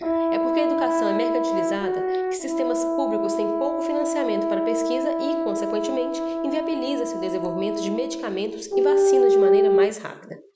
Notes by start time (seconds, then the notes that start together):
0.01 E4
1.80 F#4
2.39 E4
8.71 G4